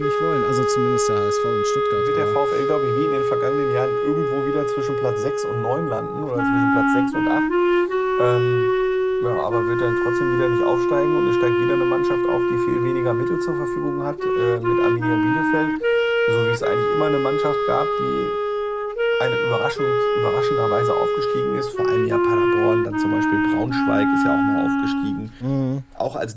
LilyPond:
\new Staff \with { instrumentName = "clarinet" } { \time 4/4 \tempo 4 = 76 gis'1~ | gis'1 | cis'4 dis'8 f'8 fis'2 | f'1~ |
f'2 fis'8 f'8 dis'4 | ais'4 gis'2. | ais'4 gis'2~ gis'8 fis'8 | f'4 dis'4 cis'2 | }